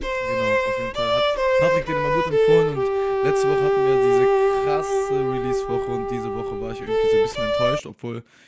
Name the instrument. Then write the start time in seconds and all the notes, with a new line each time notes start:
violin
0.02 C5
0.94 D5
1.36 C5
1.86 B4
2.30 A4
2.74 G4
6.86 A4
7.34 D5